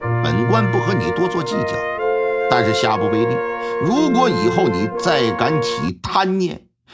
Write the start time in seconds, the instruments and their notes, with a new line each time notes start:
0.00 tuba A#2, trombone F4, horn A#4, trumpet D5
0.99 tuba A#3
1.50 trumpet D#5
1.95 tuba A3, horn C5, trumpet F5
2.93 tuba A#3, horn A#4, trumpet C#5
3.92 tuba F3, horn A4, trumpet C5
4.91 tuba A#3, horn A#4, trumpet C#5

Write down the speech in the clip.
本官不和你多做计较。但是下不为例，如果以后你再敢起贪念，